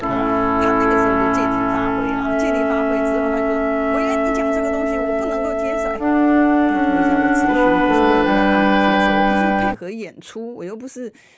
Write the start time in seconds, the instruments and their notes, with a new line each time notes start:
0.00 bassoon A2, clarinet C#4, oboe E4, flute A4
2.23 bassoon A3, oboe A4, flute E5
5.97 bassoon D4, clarinet D4, flute F#5
6.72 bassoon C#4
7.47 bassoon B3, oboe B4
7.87 bassoon A3
8.24 bassoon G3, flute G5